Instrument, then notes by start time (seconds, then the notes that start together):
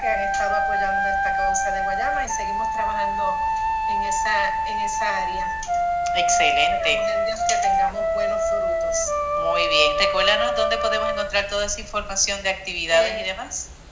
flute
0.00 G5
2.27 A5
5.66 F5
6.79 E5
7.36 F5
7.62 G5
7.93 E5
9.06 D5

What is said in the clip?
que han estado apoyando esta causa de Guayama y seguimos trabajando en esa, en esa área. Excelente. En Dios que tengamos buenos frutos. Muy bien. Recuérdanos dónde podemos encontrar toda esa información de actividades y eh, demás.